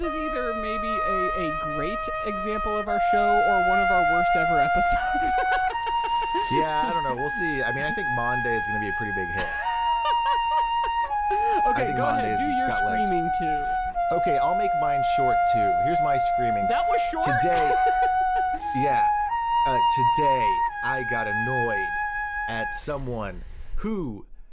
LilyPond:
\new Staff \with { instrumentName = "flute" } { \time 4/4 \tempo 4 = 84 dis''1 | f''2. fis''4 | ais''2 gis''2~ | gis''4. ais''2 gis''8~ |
gis''8 fis''2. f''8~ | f''1 | fis''2 gis''4 ais''4~ | ais''4 gis''2. | }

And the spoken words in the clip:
is either maybe a a great example of our show or one of our worst ever episodes. yeah i don't know we'll see i mean i think monday is going to be a pretty big hit okay, go ahead. Do your got legs. screaming too. okay i'll make mine short too here's my screaming That was short. today yeah uh, today i got annoyed at someone who